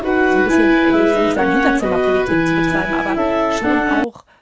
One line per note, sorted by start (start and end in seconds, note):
0.00 0.45 D#4
0.00 0.47 F#4
0.00 1.37 B4
0.00 0.48 F#5
0.47 1.14 E4
0.47 0.92 E4
0.47 0.91 G#5
0.91 1.36 G#3
0.91 1.34 E5
1.14 1.36 D#4
1.34 1.81 A#3
1.34 1.81 C#4
1.34 1.81 C#5
1.34 1.79 F#5
1.79 2.26 B3
1.79 2.27 F#4
1.79 3.17 B4
1.79 2.24 D#5
2.27 2.71 E3
2.27 3.62 E4
2.27 3.15 G#5
2.71 3.15 E4
3.15 3.60 C#4
3.15 4.04 A4
3.15 3.60 E5
3.62 4.04 D4
3.62 3.86 D4
3.62 4.04 F#5
3.86 4.04 C#4